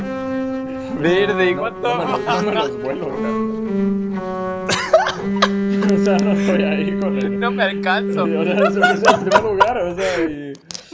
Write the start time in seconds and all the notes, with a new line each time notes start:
0.00 C4
1.03 F#3
2.06 G#3
3.15 A3
3.66 G3
4.14 F#3
5.21 G3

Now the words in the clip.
Verde, ¿y no, cuánto? No me, los, no me los vuelo, carnal. o sea, no estoy ahí con el. No me alcanzo. O sea, es es el primer lugar, o sea, y...